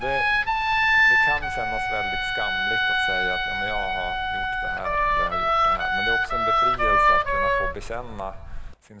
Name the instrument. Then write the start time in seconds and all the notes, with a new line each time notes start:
oboe
0.00 G#5
0.46 A5
1.41 F#5
4.83 D5
5.30 E5
5.78 F#5
6.29 E5
6.78 D5
7.24 C#5